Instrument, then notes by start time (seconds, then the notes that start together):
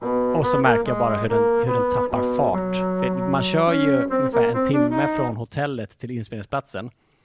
bassoon
0.01 B2
0.42 B3
0.63 A#3
0.84 G#3
1.29 A#3
1.66 B3
2.10 B2
2.53 F#3
3.66 C#4
4.09 C4
4.32 A#3
4.53 C4
4.72 D4
4.89 D#4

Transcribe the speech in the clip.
och så märker jag bara hur den, hur den tappar fart. För man kör ju ungefär en timme från hotellet till inspelningsplatsen.